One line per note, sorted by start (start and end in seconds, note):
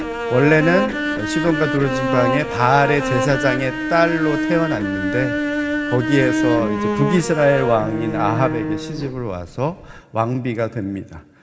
0.00 0.59 A#3
0.59 0.89 C4
0.92 1.19 D4
1.19 1.49 D#4
1.50 1.80 D4
1.83 2.41 C4
2.41 2.98 A#3
2.98 3.28 C4
3.31 3.59 D4
3.59 4.79 D#4
4.81 5.99 D4
5.99 6.59 D#4
6.59 7.19 G#3
7.19 7.79 A#3
7.80 9.00 D#3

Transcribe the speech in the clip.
원래는 시돈과 두루 지방의 바알의 제사장의 딸로 태어났는데 거기에서 이제 북이스라엘 왕인 아합에게 시집을 와서 왕비가 됩니다.